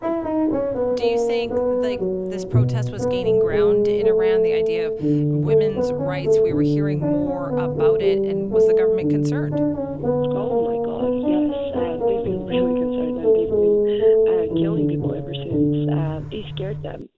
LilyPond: \new Staff \with { instrumentName = "tuba" } { \time 4/4 \tempo 4 = 120 e'8 dis'8 cis'8 b8 ais4 b4 | fis4 b,4 b8 a8 gis4 | a2 d4 a8 b8 | cis'8 a8 d4 d'8 cis'8 b8 a8 |
g4 a4 d4 d'8 cis'8 | b4 ais4 b8 d'8 cis'8 b8 | ais8 fis8 b4. a8 gis4 | a4 e8 d8 cis4 d4 | }